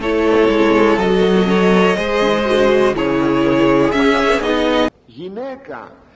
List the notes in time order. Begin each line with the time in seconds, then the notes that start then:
0.00 A3 E4 A4 C#5
0.48 G#3
0.97 F#3 F#4 D#5
1.47 A4 C#5
1.95 G#3 G#4 C5
2.45 F#4
2.94 C#3 E4 G#4 C#5
3.91 C#4 E5
4.40 B3 D#4 D#5